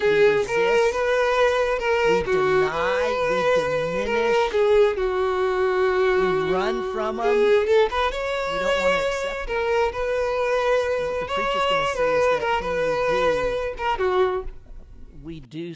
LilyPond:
\new Staff \with { instrumentName = "violin" } { \time 4/4 \tempo 4 = 133 gis'4 ais'4 b'2 | ais'4 fis'4 b'2~ | b'4 ais'4 gis'4 fis'4~ | fis'1 |
gis'4 a'8 b'8 cis''2~ | cis''4 ais'4 b'2~ | b'4 cis''4. b'4 ais'8 | b'2~ b'8 ais'8 fis'4 | }